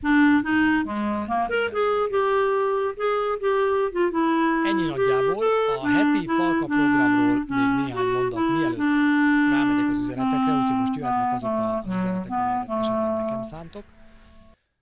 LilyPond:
\new Staff \with { instrumentName = "clarinet" } { \time 4/4 \tempo 4 = 142 d'4 dis'4 gis4 ais8 ais'8 | gis'4 g'2 gis'4 | g'4~ g'16 f'8 e'2 g'16~ | g'8. a'4 d'4 e'4 d'16~ |
d'4.~ d'16 cis'4 fis'4 e'16~ | e'8. d'2.~ d'16 | c'2 b4 a4 | fis4 b4 a2 | }